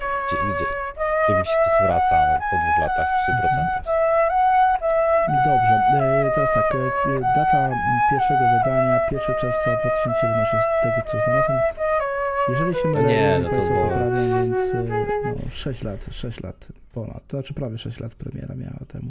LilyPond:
\new Staff \with { instrumentName = "flute" } { \time 4/4 \tempo 4 = 125 cis''2 dis''4 e''4 | fis''4 gis''4 fis''2 | e''4 fis''4 e''4 fis''4~ | fis''8 e''8 dis''4 cis''4 fis''4 |
gis''4 fis''4 e''4 dis''4~ | dis''4 e''2 dis''4 | e''8 dis''8 cis''4. b'8 a'4 | gis'4 fis'2 gis'4 | }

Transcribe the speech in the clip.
gdzie, gdzie, gdzie mi się to zwraca po dwóch latach w 100%. Mhm. Dobrze, e, teraz tak, e, data pierwszego wydania 1 czerwca 2017 z tego co znalazłem. Jeżeli się mylę, nie, no Państwo bo... poprawią, więc e, no 6 lat, 6 lat ponad, to znaczy prawie 6 lat premiera miała temu.